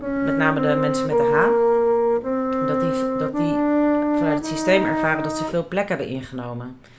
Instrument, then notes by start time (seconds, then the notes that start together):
bassoon
0.00 C#4
0.55 C4
1.09 A#3
2.22 C4
3.31 D4
4.41 D#4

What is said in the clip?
met name de mensen met de H, dat die, dat die vanuit het systeem ervaren dat ze veel plek hebben ingenomen.